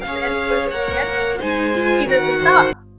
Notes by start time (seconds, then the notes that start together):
0.00 C#4 C#5 F5
0.08 G#4
0.70 A#3 A#4 F#5
1.38 G#3 D#4 C5 G#5
1.74 F4
2.05 D#3 F#4 A#4 F#5
2.40 C5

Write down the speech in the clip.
a hacer pues es cierto y resultaba.